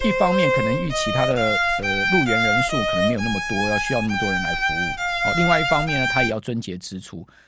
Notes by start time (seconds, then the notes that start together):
0.00 C5
0.89 D#5
1.36 F5
1.83 G5
2.26 F5
2.69 D#5
3.18 G#5
4.08 G5
4.97 F5
5.86 G5